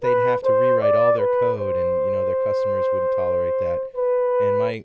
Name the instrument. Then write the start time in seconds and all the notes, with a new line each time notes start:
horn
0.02 B4
0.42 C5
0.81 D5
1.17 B4
1.57 C5
3.94 B4